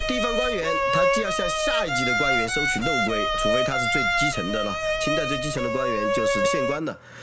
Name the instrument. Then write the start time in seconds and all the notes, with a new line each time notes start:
violin
0.00 D#5
0.63 C#5
1.24 D#5
1.87 F5
2.48 F#5
2.81 F5
3.08 D#5
3.70 F5
4.32 D#5
5.57 C#5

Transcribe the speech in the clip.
地方官员他既要向下一级的官员收取漏规，除非他是最基层的了。清代最基层的官员就是县官了。